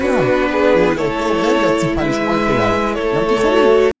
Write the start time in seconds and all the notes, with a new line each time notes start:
0.00 B3 D4 F#4 B4
0.51 G#4
0.95 A3 E4 A4 C#5
1.98 G#3 B4 E5
2.94 A3 A4 C#5
3.46 F#4